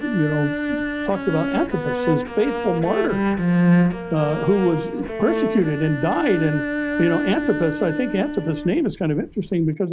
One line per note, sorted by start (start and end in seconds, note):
0.00 1.12 D4
1.13 1.69 C#4
1.69 2.26 B3
2.27 2.83 A#3
2.83 3.09 A3
3.09 3.37 G3
3.37 3.91 F3
3.91 5.03 A#3
5.07 5.62 A3
5.62 8.70 D4